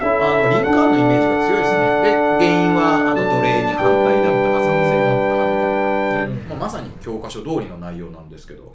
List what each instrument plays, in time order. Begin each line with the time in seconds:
0.00 tuba C#4, trombone E4, horn A4, trumpet E5
0.63 trombone D4, tuba D4, trumpet F#5
3.14 tuba F#3, trumpet A5
3.77 tuba G3, horn B4, trumpet G5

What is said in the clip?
あのリンカーンのイメージが強いですね、で原因はあの奴隷に反対だったか賛成だったかみたいな、ええまあ、まさに教科書通りの内容なんですけど。